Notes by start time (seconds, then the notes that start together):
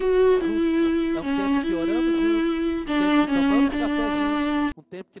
0.00 F#4
0.40 E4
1.22 C#4
1.63 E4
2.87 D4
3.27 C#4
3.72 D4